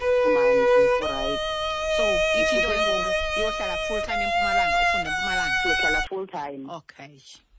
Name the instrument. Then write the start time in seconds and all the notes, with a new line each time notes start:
violin
0.00 B4
1.01 D#5
4.08 F5
5.04 F#5